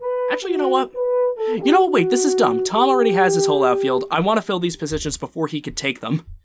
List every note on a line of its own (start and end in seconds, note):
0.00 0.42 B4
0.42 0.88 F#4
0.94 1.36 B4
1.36 1.59 A4
1.61 1.81 G4
1.81 2.72 F#4
2.73 4.10 G4